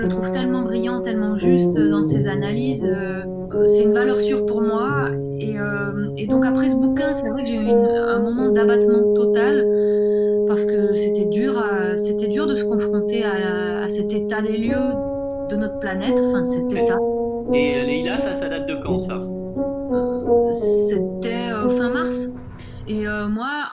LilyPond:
\new Staff \with { instrumentName = "tuba" } { \time 4/4 \tempo 4 = 86 fis2 f8 dis8 cis4 | fis4 gis2 cis4~ | cis4 c'4 cis'4 ais4 | gis1~ |
gis1~ | gis4 cis'2 b4 | ais4 b4 cis'4 fis4 | cis'8 b8 ais8 gis8 fis4 b4 | }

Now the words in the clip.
le trouve tellement brillant, tellement juste euh, dans ses analyses. euh, c'est une valeur sûre pour moi. Et, et donc, après ce bouquin, c'est vrai que j'ai eu un moment d'abattement total parce que c'était dur, c'était dur de se confronter à, la- à cet état des lieux de notre planète, enfin, cet état. Et Leïla, ça, ça date de quand ça? C'était euh, fin mars. Et euh, moi,